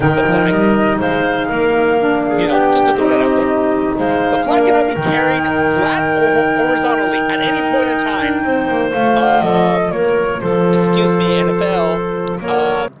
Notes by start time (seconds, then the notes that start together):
0.00 D#3 D#4 A#4 G5
0.26 F3
0.50 G3 D#5
0.98 G#3 C5 F5
1.48 A#3 A#4
1.99 D4
2.27 G#4
2.47 B3 G4 G5
2.94 C4 D#4 D#5
3.97 G#3 C5 F5
4.44 A#3 D4 A#4
4.94 D#3 D#4 G5
7.45 D#4
8.19 D4
8.43 C4 C5
8.67 A#3
8.92 A3 F4 F5
9.41 F3 A4 D#5
9.91 A#3 A#4 C#5
10.40 F3 A4 C5
12.40 A#3 A#4 C#5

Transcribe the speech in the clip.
with the flag. You know, just to throw that out there. The flag cannot be carried flat or horizontally at any point in time. Um, excuse me, NFL. Um,